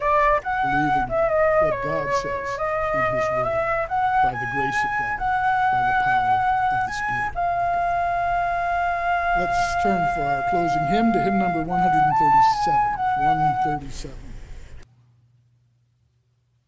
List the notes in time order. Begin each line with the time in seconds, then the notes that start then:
0.00 D5
0.43 F#5
1.08 E5
1.29 D#5
1.71 C#5
2.57 D#5
3.43 E5
3.88 F#5
4.32 G#5
5.18 F#5
6.87 G#5
7.34 F5
11.67 F#5
12.10 A5
12.52 G#5
12.95 F#5